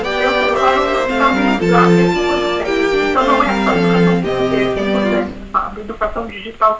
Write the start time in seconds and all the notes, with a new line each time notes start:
0.00 B3 G4 D5 G5
0.54 C4 C5 E5
0.82 A#3
1.05 A3 C4 F5
1.31 G3 A#4
1.58 F3 F4 A4 A5
2.13 A#3 D5
2.64 E4 G4 G5
2.91 D4
3.17 A3 C4 C5 F5
3.45 G3 A#4
3.69 F3 A4
4.22 C3 G4 D#5
4.75 G3 B3 D5
5.03 F4